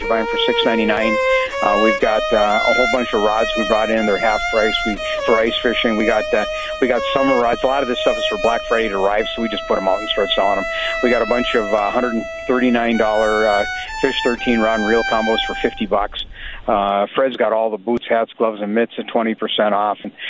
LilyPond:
\new Staff \with { instrumentName = "violin" } { \time 4/4 \tempo 4 = 121 ais'2 c''4 cis''4 | dis''4 f''4 dis''2 | f''2 dis''8 cis''8 dis''4~ | dis''2 cis''4 dis''4~ |
dis''2~ dis''8 e''4.~ | e''1~ | e''2 fis''2 | a''4 g''2. | }